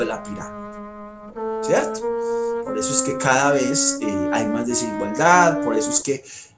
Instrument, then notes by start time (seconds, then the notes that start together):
bassoon
0.00 G#3
1.34 A3
2.00 A#3
2.64 C4
3.33 C#4
3.99 D4
4.68 D#4
5.32 D4